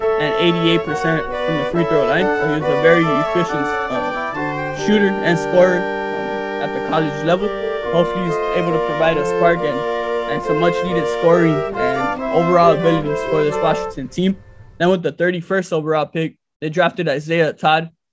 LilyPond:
<<
  \new Staff \with { instrumentName = "clarinet" } { \time 4/4 \tempo 4 = 138 e''2 fis''4 d''4 | e''4 fis''4 d''4 e''4 | fis''4 g''4 a''8 g''4.~ | g''1~ |
g''4 d''2 dis''4 | d''4 c''4 d''2 | c''4 d''4 e''4 f''4 | e''4 d''4 c''4 d''4 | }
  \new Staff \with { instrumentName = "viola" } { \time 4/4 cis''2. b'4 | a'2 b'8 d''4 cis''8 | d''2 c''4 ais'4~ | ais'1~ |
ais'2. c''4 | ais'4 a'4 ais'2 | c''4 ais'2 c''8 d''8 | c''4. b'8 c''2 | }
  \new Staff \with { instrumentName = "trombone" } { \time 4/4 a'2 fis'2 | e'4 d'8 e'8 fis'4 a'4~ | a'4 d'8 e'8 fis'4 d'4~ | d'1~ |
d'4 g'4 f'2~ | f'1~ | f'2 g'4 f'8 d'8 | e'8 f'8 g'8 f'8 e'4 a'4 | }
  \new Staff \with { instrumentName = "tuba" } { \time 4/4 a2 ais4 b4 | cis'4 d'8 cis'8 b4 a4 | d'8 cis'8 b4 d4 g4~ | g1~ |
g4. a8 ais4 a4 | ais4 f4 ais2 | a4 ais4 a8 g8 a8 b8 | c'4 g4 a8 g8 fis4 | }
>>